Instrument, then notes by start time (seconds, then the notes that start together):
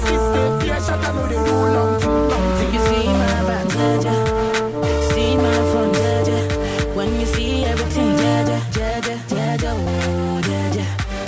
bassoon
0.01 A3
0.66 G#3
1.34 A3
2.01 D3
2.36 F#3
2.71 A3
3.03 G3
3.36 F#3
3.74 D3
4.04 A3
4.70 D3
7.93 D4